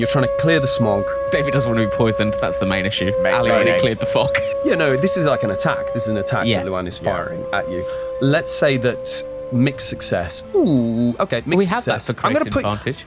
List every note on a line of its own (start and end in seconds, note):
0.00 2.95 C#5
2.95 3.93 C5
3.96 6.89 C#5
6.89 10.82 C5